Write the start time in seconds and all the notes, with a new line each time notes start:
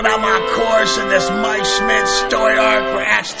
0.00 A3 A4 C5 E5
0.38 B3
0.76 C4 G4
1.15 F5
1.54 B3 D5 G5
2.29 C4 C5 E5